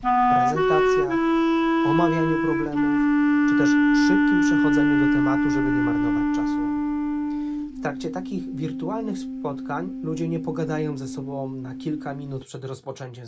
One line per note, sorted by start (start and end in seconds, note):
0.03 0.54 B3
0.54 1.07 F#4
1.07 2.69 E4
2.72 7.70 D4
7.70 12.42 C4